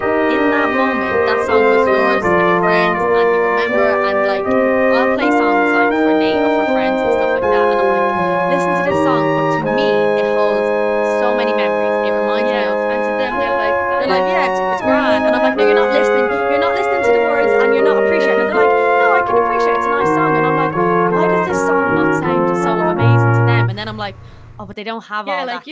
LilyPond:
<<
  \new Staff \with { instrumentName = "trumpet" } { \time 4/4 \tempo 4 = 81 dis''2 f''8 dis''8 d''8 dis''8 | d''2 dis''4 f''4 | g''2 gis''2 | ais''4 gis''2.~ |
gis''2. ais''4 | gis''4 fis''4 f''2 | dis''4 f''4 cis''4 c''4 | cis''8 c''8 ais'4 a'4 ais'4 | }
  \new Staff \with { instrumentName = "horn" } { \time 4/4 ais'4 c''2 a'4 | ais'4 d''4 c''4 ais'4~ | ais'4 c''2 cis''4~ | cis''4 c''2.~ |
c''2 cis''2 | dis''4 c''4 cis''2~ | cis''4 c''4 ais'2 | a'4 ais'8 fis'8 f'2 | }
  \new Staff \with { instrumentName = "trombone" } { \time 4/4 g'2 c'4 f'4~ | f'4 g'2 f'4 | dis'2 f'2 | g'4 dis'2.~ |
dis'2 f'4 fis'4 | dis'4 gis'2 ais'4~ | ais'4 f'2 fis'4 | f'8 dis'8 cis'4 c'8 cis'16 dis'16 cis'4 | }
  \new Staff \with { instrumentName = "tuba" } { \time 4/4 dis'8 d'8 c'8 ais8 a8 g8 f4 | ais4 b4 c'4 d'4 | dis'8 d'8 c'8 ais8 gis8 g8 f4 | dis4 gis2.~ |
gis2 cis'4 fis4 | c'4 gis4 cis'4 ais8 gis8 | g4 a4 ais4 dis4 | f4 fis8 dis8 f4 ais,4 | }
>>